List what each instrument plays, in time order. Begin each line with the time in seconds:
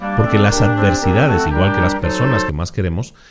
0.00 bassoon G3, clarinet A#3, oboe D4, flute D5
0.24 bassoon A3, clarinet C4
0.48 bassoon A#3, clarinet D4, flute G4
0.76 bassoon C4
1.00 bassoon A#3, clarinet C4
1.26 bassoon A3, oboe F#4, flute A4
1.49 bassoon G3, clarinet D4, oboe G4, flute A#4
2.00 bassoon F#3, clarinet D#4, oboe A4, flute C5